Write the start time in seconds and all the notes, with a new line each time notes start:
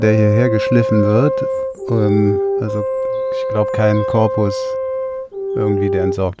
0.00 C5
1.77 G4
2.64 C5
5.31 G4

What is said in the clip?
der hierher geschliffen wird. Ähm, also ich glaube kein Korpus irgendwie, der entsorgt